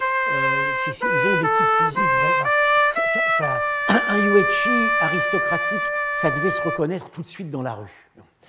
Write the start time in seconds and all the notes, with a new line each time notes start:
0.00 C5
1.00 B4
1.43 A4
1.95 C5
2.44 D5
2.94 E5
3.41 D5